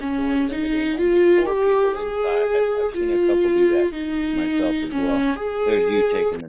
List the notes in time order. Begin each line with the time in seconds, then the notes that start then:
0.00 C#4
0.51 D#4
0.98 F4
1.45 G4
1.94 G#4
2.94 F4
3.92 D#4
4.91 C#4
5.36 G#4